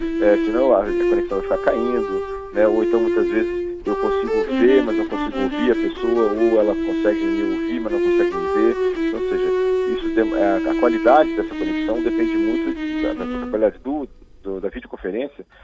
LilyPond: \new Staff \with { instrumentName = "viola" } { \time 4/4 \tempo 4 = 141 e'2 f'4 g'4~ | g'2 f'2~ | f'4 g'4 a'8 c'8 d'8 e'8 | d'8 c'8 d'8 e'8 fis'8 g'8 f'8 e'8~ |
e'2~ e'8 f'4 g'8~ | g'8 fis'8 e'8 fis'2 e'8~ | e'2. dis'4 | e'2 dis'4 b4 | }